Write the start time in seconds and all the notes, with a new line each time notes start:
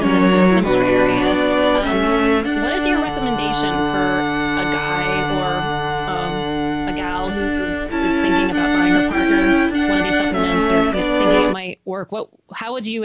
0.00 F#3 C#4 A#4 C#5
0.32 D4
0.49 E4
0.62 B2 D4 F#4 B4
1.22 B3 D5
1.81 A3 C#4 A4 E5
2.43 D4 F#5
3.06 D3
7.27 D4
7.90 C#4 E4 A5
8.50 D4 F#5
9.09 C#4 E4 G5
9.69 D4 F#5
10.32 A3 C#4 E5
10.92 B3 D4 D5
11.23 G#4